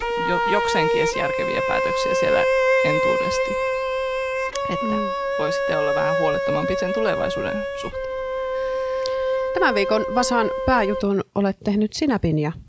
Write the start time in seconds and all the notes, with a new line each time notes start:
0.00 A#4
1.13 C5
4.52 C#5
7.92 C5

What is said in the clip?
jo, jokseenkin edes järkeviä päätöksiä siellä entuudesti. Että mm. voi sitten olla vähän huolettomampi sen tulevaisuuden suhteen. Tämän viikon Vasan pääjutun olet tehnyt sinä, Pinja.